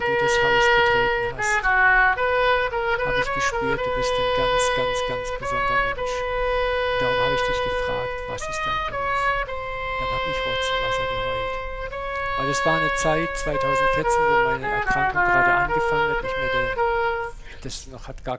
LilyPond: \new Staff \with { instrumentName = "oboe" } { \time 4/4 \tempo 4 = 111 ais'2~ ais'8 gis'8 fis'4 | b'4 ais'8 b'8 cis''8 ais'8 b'4~ | b'2 cis''4 b'4~ | b'2.~ b'8 dis''8~ |
dis''8 cis''4 c''2~ c''8~ | c''2 cis''2~ | cis''4 c''4 ais'4 gis'8 fis'8 | f'4 ais'4 c''4 ais'4 | }